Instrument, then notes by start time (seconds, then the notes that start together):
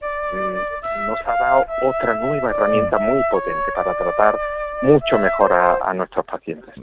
flute
0.01 D5
0.81 E5
1.24 F5
1.67 E5
2.48 D5
2.93 E5
3.33 C#5
3.74 D5
5.00 E5
5.40 C5